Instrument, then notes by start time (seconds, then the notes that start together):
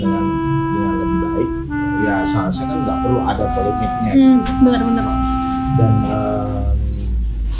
clarinet
0.00 E4
1.66 D4
2.52 C4
3.34 B3
4.15 C4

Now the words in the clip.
dengan dengan lebih baik ya seharusnya kan nggak perlu ada polemiknya Hmm, gitu. benar-benar. dan em,